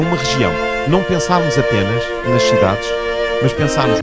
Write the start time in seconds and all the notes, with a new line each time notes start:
0.00 A3 F4 C5 F5
0.88 A#3 A#4 D5
2.22 A3 C5
2.67 A#3 A#4 D5
3.55 C4 D#4 D#5
3.79 A4